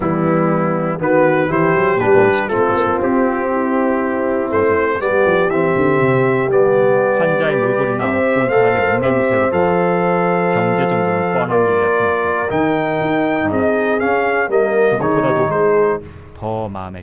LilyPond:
<<
  \new Staff \with { instrumentName = "trumpet" } { \time 4/4 \tempo 4 = 120 e'2 b'4 c''4 | b'4 a'4 g'2~ | g'4 c''4 d''4 e''4~ | e''4 d''2. |
e''4 f''4 e''4 f''4~ | f''2. d''4~ | d''4 g''2 dis''4 | f''4 dis''4 cis''4 c''4 | }
  \new Staff \with { instrumentName = "horn" } { \time 4/4 b2 fis'4 g'4~ | g'4 f'2 e'4~ | e'2 g'2~ | g'2. b'4 |
c''1~ | c''2. ais'4~ | ais'2. gis'4~ | gis'4 ais'4 gis'8 g'8 gis'4 | }
  \new Staff \with { instrumentName = "trombone" } { \time 4/4 g2 b4 e'4 | d'4 c'2.~ | c'2 b4 c'4~ | c'4 b2 g'4~ |
g'4 a'4 g'4 a'4~ | a'2. f'4~ | f'4 dis'2. | cis'4 ais4 dis'2 | }
  \new Staff \with { instrumentName = "tuba" } { \time 4/4 e2 dis4 e8 fis8 | g4 a8 ais8 c'2~ | c'4 a4 g8 f8 e8 d8 | c4 g2. |
c'4 a8 ais8 c'4 f4~ | f2. ais4~ | ais4 dis4 dis'4 c'4 | cis'4 g4 dis4 gis4 | }
>>